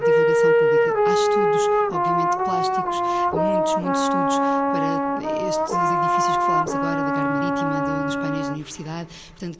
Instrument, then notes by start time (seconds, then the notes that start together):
trombone
0.00 A#4
0.94 G#4
1.90 F4
2.38 F#4
2.84 F4
3.35 D#4
3.82 C#4
5.22 D#4
5.71 F4
6.68 C#4